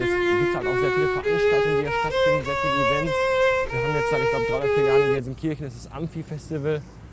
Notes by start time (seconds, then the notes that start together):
0.00 F4
0.61 F#4
1.23 G#4
1.85 A#4
2.10 C5
2.44 C#5
3.05 C5
3.68 A#4
4.61 G#4